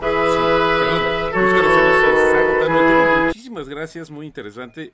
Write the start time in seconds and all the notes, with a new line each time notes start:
0.00 E3 G#4 B4 E5
1.31 F#3 F#4 A4 C#5
1.64 E3
2.00 D#3 B4
2.66 E3 E4 G#4